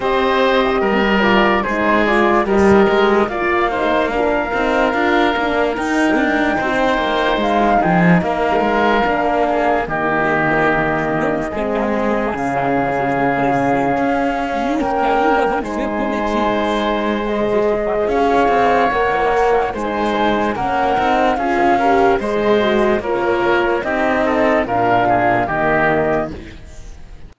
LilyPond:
<<
  \new Staff \with { instrumentName = "flute" } { \time 4/4 \tempo 4 = 73 dis''4. d''8 c''8 d''8 dis''4 | f''2. g''4~ | g''4 f''8 g''16 gis''16 f''2 | dis''2. f''4~ |
f''2 g''4 gis''4~ | gis''4 dis''4 f''4 fis''4 | gis''4 fis''4 f''4 dis''4 | cis''4 dis''4 f''4 dis''4 | }
  \new Staff \with { instrumentName = "oboe" } { \time 4/4 c''4 ais'4 gis'4 ais'4 | d''8 c''8 ais'2. | c''4. gis'8 ais'4. gis'8 | g'2 gis'2~ |
gis'2 ais'4 c''4~ | c''2 cis''2 | c''4 ais'4 gis'8 ais'8 c''4 | ais'4 g'8 a'8 ais'8 gis'8 g'4 | }
  \new Staff \with { instrumentName = "horn" } { \time 4/4 g'4. f'8 dis'8 f'8 g'4 | f'8 dis'8 d'8 dis'8 f'8 d'8 dis'4~ | dis'2. d'4 | ais2 c'4 cis'4~ |
cis'2. dis'4~ | dis'4 gis'2 ais'4 | dis'4 cis'8 dis'8 f'8 g'8 gis'8 fis'8 | f'4 dis'4 d'4 ais4 | }
  \new Staff \with { instrumentName = "cello" } { \time 4/4 c'4 g4 gis4 g8 gis8 | ais4. c'8 d'8 ais8 dis'8 d'8 | c'8 ais8 gis8 f8 ais8 gis8 ais4 | dis2 gis4 cis4~ |
cis4 cis'4 ais4 gis4~ | gis2 cis'8 c'8 ais4 | gis4 ais8 c'8 cis'4 gis4 | ais4 c'4 ais,4 dis4 | }
>>